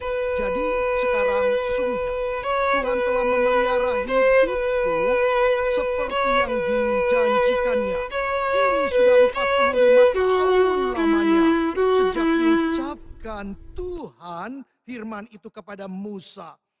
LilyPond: \new Staff \with { instrumentName = "violin" } { \time 4/4 \tempo 4 = 148 b'1~ | b'2 cis''4 b'4~ | b'2 c''4 b'4~ | b'2. cis''4 |
b'1 | cis''2 b'4 cis''4 | b'4 fis'2 e'4~ | e'4 fis'4 e'2 | }